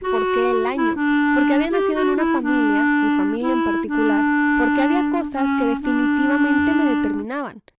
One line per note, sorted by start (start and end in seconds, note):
0.01 0.74 F#4
0.74 0.95 E4
0.95 1.67 D4
1.69 1.93 G4
1.93 2.16 F#4
2.16 2.40 E4
2.41 3.38 D4
3.39 3.86 E4
3.86 5.31 D4
5.31 5.80 C#4
5.80 7.25 D4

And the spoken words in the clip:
¿Por qué el año? ¿Por qué había nacido en una familia, mi familia en particular? ¿Por qué había cosas que definitivamente me determinaban?